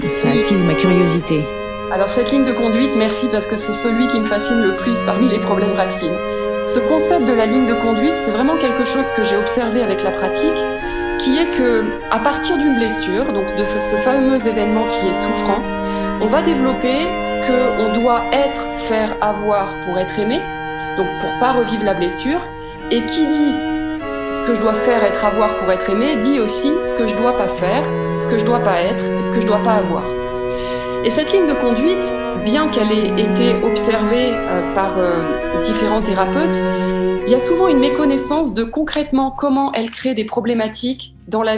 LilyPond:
<<
  \new Staff \with { instrumentName = "violin" } { \time 4/4 \tempo 4 = 50 cis''4 dis''2 f''8 fis''8 | dis''2 f''4 g''4 | gis''2 g''4 gis''4 | f''4 dis''8 f''2~ f''8 |
g''2. fis''4 | e''2 dis''4 cis''4~ | cis''4 dis''2. | e''4 dis''4 cis''4 b'4 | }
  \new Staff \with { instrumentName = "violin" } { \time 4/4 gis'8 g'8 c''2 cis''4~ | cis''4 c''4 cis''2 | dis''4 ais'2 c''4 | ais'2 c''4 ais'4~ |
ais'1 | cis''2 b'2 | ais'4 b'4 fis'4 gis'4~ | gis'4 fis'8 b'8 ais'4 b'4 | }
  \new Staff \with { instrumentName = "viola" } { \time 4/4 cis'4 gis'2. | ais'4 gis'2 ais'4 | gis'4 f'4 dis'2 | d'4 dis'2 d'4 |
dis'1 | gis'4 fis'2 gis'4 | fis'2 b2~ | b8 cis'8 dis'8 e'8 fis'2 | }
  \new Staff \with { instrumentName = "cello" } { \time 4/4 ais4 gis2 cis'4 | fis4 gis4 cis'4 c'8 ais8 | c'4 d'4 dis'4 gis4 | ais8 gis8 g4 gis4 ais4 |
dis2. dis'4 | cis'8 b8 ais4 b4 e4 | fis4 b,4 b8 ais8 gis8 fis8 | gis8 ais8 b4 fis4 b,4 | }
>>